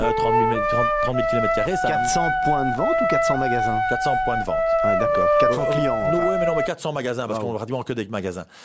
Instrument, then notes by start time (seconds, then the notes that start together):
flute
0.01 A4
0.54 D5
1.12 E5
1.68 F#5
2.78 E5
3.33 F#5
4.47 E5
4.99 D5
5.57 E5